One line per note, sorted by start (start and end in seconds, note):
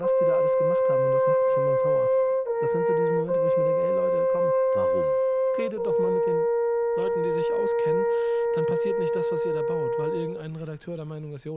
0.00 2.46 C5
2.46 3.27 A#4
3.27 5.73 C5
5.76 10.48 A#4